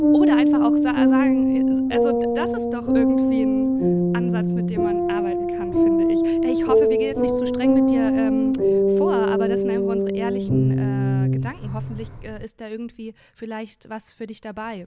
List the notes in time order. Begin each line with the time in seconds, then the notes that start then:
0.00 D4
0.95 C4
1.90 A#3
2.86 C4
3.79 F3
4.77 F4
5.73 E4
6.67 A3
7.16 B3
7.61 C4
8.58 G3
10.48 C3